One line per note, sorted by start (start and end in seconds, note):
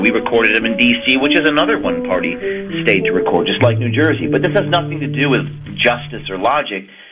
0.00 0.60 B3
0.61 1.19 C#4
1.19 1.79 D4
1.82 2.41 B3
2.41 2.69 G3
2.69 2.99 E3
2.99 3.58 A3
3.58 4.18 A2
4.21 5.41 D3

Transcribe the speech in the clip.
We recorded him in D.C., which is another one-party state to record, just like New Jersey. But this has nothing to do with justice or logic.